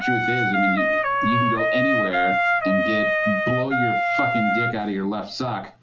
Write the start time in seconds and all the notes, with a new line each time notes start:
0.00 F#5
0.53 F5
0.77 D#5
1.03 C#5
1.56 D#5
2.12 F5
2.61 D#5
3.70 F5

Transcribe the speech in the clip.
truth is, I mean, you you can go anywhere and get blow your fucking dick out of your left sock